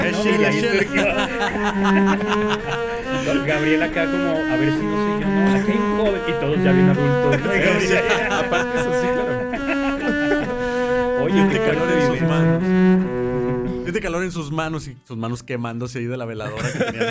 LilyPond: \new Staff \with { instrumentName = "cello" } { \time 4/4 \tempo 4 = 138 gis2 cis'8 c'8 ais8 gis8 | g4 gis4 ais4 c'8 cis'8 | dis'4 cis'4 dis'4 gis4 | g4 gis4 ais4 fis4 |
b4 ais8 gis8 ais4 b4~ | b2 cis'4 d'4 | b2 g8 a8 b4 | e4 fis4 b,2 | }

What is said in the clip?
Es Shell, es Sergio. Gabriel acá como, a ver si no soy yo, ¿no? Aquí hay un joven y todos ya bien adultos, ¿no? Y Gabriel, Aparte eso sí, claro. Oye, Siente qué calor en sus manos. Siente calor en sus manos y sus manos quemándose ahí de la veladora que tenía